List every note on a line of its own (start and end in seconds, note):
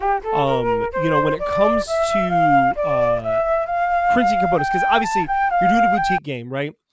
0.00 0.22 G4
0.23 0.46 A4
0.46 0.92 A#4
0.92 1.38 C5
1.39 1.85 D5
1.86 2.29 E5
2.29 2.75 F5
2.75 3.21 D5
3.22 3.66 E5
3.66 4.57 F5
4.57 5.02 G5
5.02 5.25 A5
5.27 5.50 G5
5.50 5.96 F5
5.96 6.18 G5